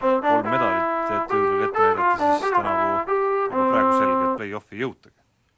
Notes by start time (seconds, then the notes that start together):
0.01 C4
0.22 D4
0.44 E4
1.29 G4
1.74 A4
1.97 F4
2.18 D4
2.41 G4
2.52 F4
2.64 E4
3.07 G4
3.51 C4